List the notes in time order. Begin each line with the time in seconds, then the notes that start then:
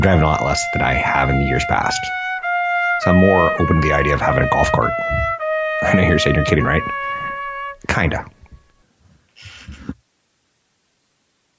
0.00 F5
1.81 F#5
2.42 F5
3.01 D#5
3.57 C#5
4.21 D#5
4.81 E5
5.39 D#5
6.58 C#5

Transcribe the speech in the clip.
driving a lot less than I have in the years past. So I'm more open to the idea of having a golf cart. I know you're saying you're kidding, right? Kinda.